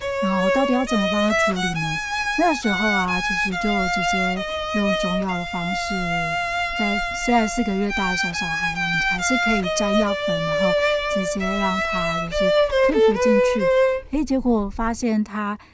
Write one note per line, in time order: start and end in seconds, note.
0.00 0.86 C#5
0.86 1.30 D#5
1.30 1.52 E5
1.55 1.74 F#5
1.74 2.62 G#5
2.63 3.07 F#5
3.07 3.51 G#5
3.51 4.36 F5
4.36 5.23 D#5
5.28 7.88 F5
7.88 8.32 G5
8.33 8.75 G#5
8.75 9.18 G5
9.18 9.62 F5
9.63 10.06 D#5
10.06 11.38 D5
11.40 12.27 E5
12.31 12.70 D5
12.70 12.92 C5
12.93 13.14 A4
13.14 13.58 B4
13.59 14.02 C5